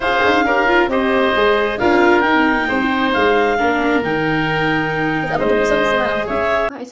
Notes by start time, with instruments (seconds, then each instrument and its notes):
0.00 tuba F4, viola G#4, oboe C5, clarinet F5
0.25 tuba D#4
0.44 tuba C#4, viola G4, oboe A#4
0.67 viola F4
0.87 tuba C4, viola G4, oboe C5, clarinet D#5
1.35 tuba G#3, viola G#4
1.78 tuba D4, viola F4, oboe A#4, clarinet F5
2.20 viola D#4, tuba D#4, clarinet G5
2.67 tuba C4, oboe C5
3.13 tuba G#3, clarinet F5
3.58 tuba A#3, viola D4, oboe A#4
4.02 tuba D#3, viola D#4, clarinet G5
5.37 tuba G#3, oboe C5, clarinet D#5
5.82 viola G#4
6.26 tuba C#4, oboe C#5, clarinet E5